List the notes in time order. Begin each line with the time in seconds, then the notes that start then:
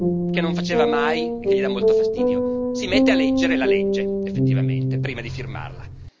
0.00 F3
0.72 A#3
1.44 G3
1.80 A3
2.17 B3
2.92 C4
3.62 G3
4.35 C3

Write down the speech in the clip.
che non faceva mai e che gli dà molto fastidio. Si mette a leggere la legge, effettivamente, prima di firmarla.